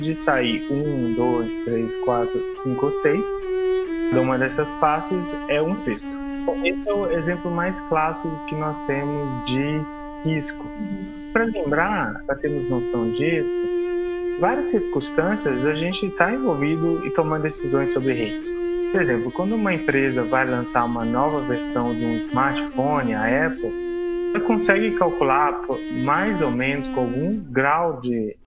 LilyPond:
\new Staff \with { instrumentName = "viola" } { \time 4/4 \tempo 4 = 70 dis'4 e'4 fis'4 g'4 | fis'8 e'8 d'2 cis'4 | d'1~ | d'2~ d'8 f'4.~ |
f'4. d'4 g'4.~ | g'8 f'8 dis'8 f'4 dis'4.~ | dis'8 d'4 dis'8 d'8 c'4 f'8~ | f'2 dis'8 d'8 c'4 | }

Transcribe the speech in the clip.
de sair um, dois, três, quatro, cinco ou seis. Cada uma dessas faces é um sexto. Esse é o exemplo mais clássico que nós temos de risco. Uhum. Para lembrar, para termos noção disso, em várias circunstâncias a gente está envolvido e tomando decisões sobre risco. Por exemplo, quando uma empresa vai lançar uma nova versão de um smartphone, a Apple, consegue calcular mais ou menos com algum grau de